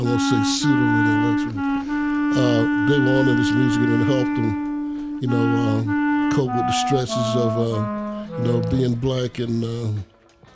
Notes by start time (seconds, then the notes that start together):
0.00 C#4
0.58 D4
1.52 C#4
1.85 D4
5.22 C#4
5.83 D4
6.42 B3
7.05 A3
7.66 G#3
8.25 E3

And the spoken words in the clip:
won't say pseudo-intellectual, uh, they were on to this music and it helped them, you know, um, cope with the stresses of, uh, you know, being black and uh,